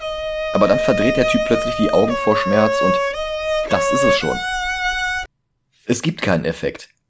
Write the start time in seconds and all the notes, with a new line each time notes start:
0.00 D#5
2.09 C#5
3.13 D#5
3.69 C#5
4.20 F#5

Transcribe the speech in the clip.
Aber dann verdreht der Typ plötzlich die Augen vor Schmerz und das ist es schon. Es gibt keinen Effekt.